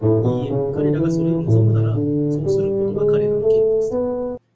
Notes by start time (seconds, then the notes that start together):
0.01 A2
0.23 B2
0.49 C#3
0.74 D3
0.96 E3
1.46 A2
1.94 D3
2.44 G3
2.94 G#3
3.41 A3
3.90 B3